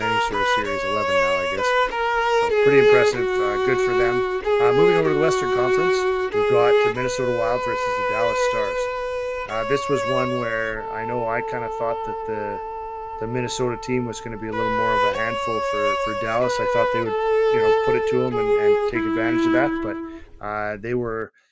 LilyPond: \new Staff \with { instrumentName = "violin" } { \time 4/4 \tempo 4 = 95 ais'8 b'8 cis''4. b'8 ais'4 | gis'4 fis'2 gis'4 | fis'2 gis'4 b'4~ | b'2. cis''4~ |
cis''4 a'2.~ | a'2. b'4 | cis''2 b'4 a'4~ | a'4 gis'4 e'2 | }